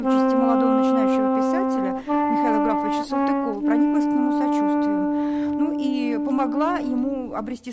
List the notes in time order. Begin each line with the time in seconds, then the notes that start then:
0.00 C4
2.04 D4
3.06 C#4
3.55 D4